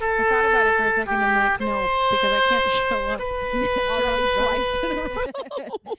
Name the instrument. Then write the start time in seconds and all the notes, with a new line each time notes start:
oboe
0.00 A4
1.05 G4
1.59 C5
3.18 B4